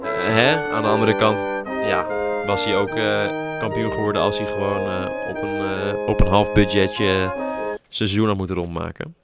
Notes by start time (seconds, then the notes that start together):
0.00 C#4 E4 A4 E5
0.42 D4 F#5
0.83 G3 B4 G5
1.64 C4 D#4 G4 D#5
1.84 A#3
2.04 G#3 C5 F5
2.47 A#3 D4 A#4
2.86 D#3 D#4 G5
3.70 G3 A#5
4.07 G#3 C5 G#5
4.73 A#3
4.94 C4
5.11 C#4
5.34 D#4 A#4 G5
5.73 G#3 C5 G#5
6.95 C#4 F4 C#5
7.35 C4 D#4
7.55 G#3 C5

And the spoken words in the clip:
eh, hè? aan de andere kant, ja, was hij ook eh, kampioen geworden als hij gewoon eh, op, een, eh, op een half budgetje seizoen had moeten rondmaken.